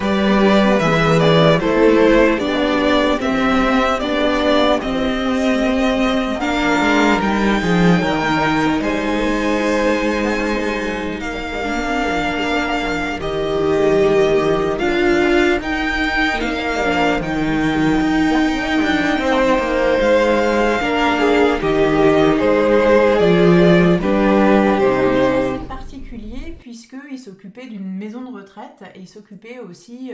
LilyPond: <<
  \new Staff \with { instrumentName = "violin" } { \time 4/4 \tempo 4 = 75 d''4 e''8 d''8 c''4 d''4 | e''4 d''4 dis''2 | f''4 g''2 gis''4~ | gis''2 f''2~ |
f''8 dis''2 f''4 g''8~ | g''8 f''4 g''2~ g''8~ | g''4 f''2 dis''4 | c''4 d''4 b'4 c''4 | }
  \new Staff \with { instrumentName = "violin" } { \time 4/4 b'2 a'4 g'4~ | g'1 | ais'4. gis'8 ais'4 c''4~ | c''2 ais'2~ |
ais'1~ | ais'1 | c''2 ais'8 gis'8 g'4 | gis'2 g'2 | }
  \new Staff \with { instrumentName = "viola" } { \time 4/4 g'4 gis'4 e'4 d'4 | c'4 d'4 c'2 | d'4 dis'2.~ | dis'2~ dis'8 d'4.~ |
d'8 g'2 f'4 dis'8~ | dis'4 d'8 dis'2~ dis'8~ | dis'2 d'4 dis'4~ | dis'4 f'4 d'4 dis'4 | }
  \new Staff \with { instrumentName = "cello" } { \time 4/4 g4 e4 a4 b4 | c'4 b4 c'2 | ais8 gis8 g8 f8 dis4 gis4~ | gis2 ais2~ |
ais8 dis2 d'4 dis'8~ | dis'8 ais4 dis4 dis'4 d'8 | c'8 ais8 gis4 ais4 dis4 | gis4 f4 g4 c4 | }
>>